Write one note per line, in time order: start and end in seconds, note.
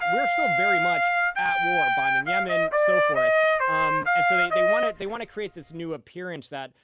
0.00 1.34 F5
1.35 2.24 G5
2.26 2.48 F5
2.48 2.70 D#5
2.71 3.14 D5
3.14 3.59 D#5
3.59 4.04 C5
4.05 4.50 F5
4.50 4.94 D#5